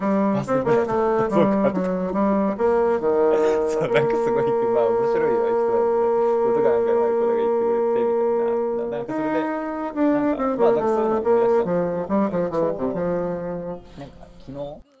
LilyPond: \new Staff \with { instrumentName = "bassoon" } { \time 4/4 \tempo 4 = 139 g4 c'8 ais8 a4 g4 | fis4 g4 ais4 dis4~ | dis4 ais2.~ | ais1~ |
ais1~ | ais4 dis'2 d'4 | c'8 ais8 a4 ais4 f4 | g8 f8 e8 c8 f2 | }